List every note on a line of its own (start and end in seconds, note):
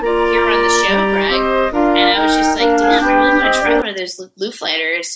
0.00 0.85 A#3
0.00 0.86 F4
0.00 1.31 D5
0.00 1.29 A#5
0.86 1.27 G3
0.86 1.71 G4
1.27 1.70 C4
1.27 1.72 C5
1.27 1.72 D#5
1.71 2.14 D4
1.71 2.14 F4
1.71 2.79 A#4
1.71 2.13 F5
2.13 2.58 D#4
2.13 2.57 D#4
2.13 2.56 G5
2.57 3.00 A#3
2.57 3.42 D4
2.57 3.00 F5
2.81 3.00 G#4
3.00 3.41 B3
3.00 3.82 G4
3.00 3.42 G5
3.41 3.63 C4
3.41 3.60 D#5
3.60 3.82 A#3
3.60 3.82 D4
3.60 3.82 D5